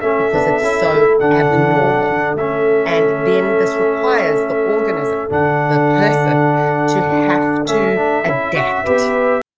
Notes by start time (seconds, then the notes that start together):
0.00 A3 C#4 A4 E5
0.31 B3 D4
0.61 C#4 E4
0.93 A3
1.19 D3 D4 F#5
1.50 E3
1.79 F#3
2.08 D3
2.34 A3 C#4 E5
5.29 D3 D4 F#5
7.08 D4
7.65 A3 C#4 E5
7.95 D4
8.25 C#4 E4
8.55 F#4
8.83 B3 G4 B4